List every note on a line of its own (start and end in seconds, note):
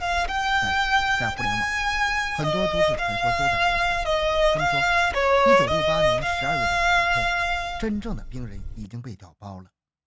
0.00 0.27 F5
0.28 1.36 G5
1.37 2.43 G#5
2.43 2.97 D#5
2.98 4.05 F5
4.05 4.59 D#5
4.59 5.13 F5
5.14 5.67 C#5
5.67 6.21 D#5
6.21 7.84 F5